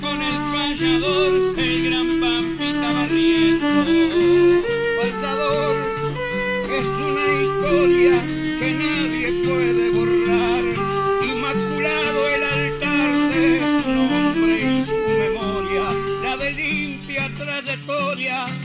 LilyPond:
\new Staff \with { instrumentName = "viola" } { \time 4/4 \tempo 4 = 117 d'4. e'8 fis'4 e'4~ | e'4 d'4 e'4 d'8 e'8 | f'4 ais'4 a'2 | b'4 g'2 f'4 |
dis'2 f'2~ | f'4 g'4 a'2~ | a'4 d'4 e'8 d'8 c'8 d'8 | e'8 c'8 a'4 g'2 | }